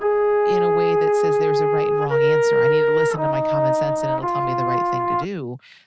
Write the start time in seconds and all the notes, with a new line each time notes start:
0.00 G#4
2.09 A#4
3.17 D#4
4.21 F4